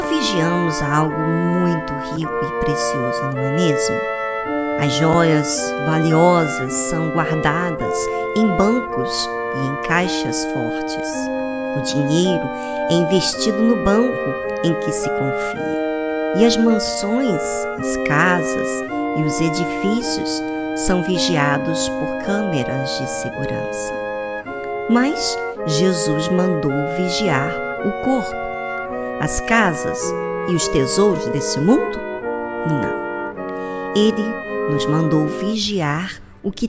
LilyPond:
<<
  \new Staff \with { instrumentName = "trumpet" } { \time 4/4 \tempo 4 = 54 d''4 a'4 d''4 e''4 | f''4 g''8 f''8 e''4 f''4 | d''4 g''4 gis''4 g''4 | dis''4. f''8 g''4 f''4 |
dis''4 f''4 g''4 gis''4 | g''4 gis''4 f''4 dis''4 | f''4 fis''8 f''8 dis''4 cis''4 | b'4 ais'4 dis''2 | }
  \new Staff \with { instrumentName = "horn" } { \time 4/4 a'2 ais'8 d''8 cis''4 | d''2 c''2 | ais'2 c''4 d''4 | c''4. d''8 dis''4 d''4 |
c''4 ais'2 c''4 | cis''4 c''4 gis'8 ais'8 c''4 | cis''2~ cis''8 b'4 ais'8~ | ais'8 gis'16 fis'16 f'4 ais'4 gis'8 fis'8 | }
  \new Staff \with { instrumentName = "trombone" } { \time 4/4 f'4 e'4 f'4 a'4~ | a'4 g'2 f'4~ | f'4 dis'2 d'4 | g'4 gis'4 ais'4. gis'8 |
g'4 f'4 dis'2~ | dis'2 f'8 fis'8 gis'4~ | gis'4 fis'2 gis'8 dis'8~ | dis'8 f'16 dis'16 d'4 cis'4 c'4 | }
  \new Staff \with { instrumentName = "tuba" } { \time 4/4 d'4 c'4 ais4 a4 | d'4 b4 c'8 ais8 a4 | ais4 dis'4 c'4 b4 | c'8 ais8 gis4 dis'4 ais4 |
c'4 d'4 dis'4 c'4 | ais4 gis4 cis'4 gis4 | cis'8 b8 ais4 b4 f8 g8 | gis4 ais8 gis8 fis4 gis4 | }
>>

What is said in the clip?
vigiamos algo muito rico e precioso, não é mesmo? As joias valiosas são guardadas em bancos e em caixas fortes. O dinheiro é investido no banco em que se confia. E as mansões, as casas e os edifícios são vigiados por câmeras de segurança. Mas Jesus mandou vigiar o corpo, as casas e os tesouros desse mundo? Não. Ele nos mandou vigiar o que